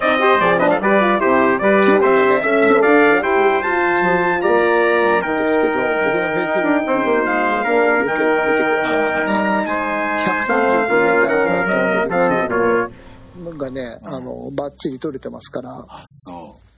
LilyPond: <<
  \new Staff \with { instrumentName = "trumpet" } { \time 4/4 \tempo 4 = 149 dis''4 d''8 dis''16 f''16 d''4 c''4 | d''4 e''2 f''4 | g''4 a''2 ais''4~ | ais''4 g''2.~ |
g''2 f''2 | g''2. ais''4 | gis''2 f''2 | fis''8 f''8 dis''4 f''8 dis''8 cis''4 | }
  \new Staff \with { instrumentName = "trumpet" } { \time 4/4 d''8 c''4 b'16 a'16 b'4 g'4 | b'4 c''4 e''4 d''4 | c''2. d''4~ | d''4 ais'2.~ |
ais'4 c''2 ais'4~ | ais'1 | c''2. f'4 | ais'2 a'4 f'4 | }
  \new Staff \with { instrumentName = "horn" } { \time 4/4 dis'8 g'8 gis'8 d'8 g'8 f'8 e'4 | g'2 a'2 | g'4 f'2.~ | f'4 dis'2.~ |
dis'2. d'4 | dis'1~ | dis'2 c'4 cis'4~ | cis'4 c'8 ais8 c'4 ais4 | }
  \new Staff \with { instrumentName = "bassoon" } { \time 4/4 c'4 f4 g4 c4 | g4 c'4 cis'4 d'4 | e'4 f'4 f4 ais4~ | ais4 dis2. |
dis'8 d'8 c'8 ais8 gis4 ais4 | dis2. g4 | gis2 a4 ais4 | dis8 f8 fis4 f4 ais,4 | }
>>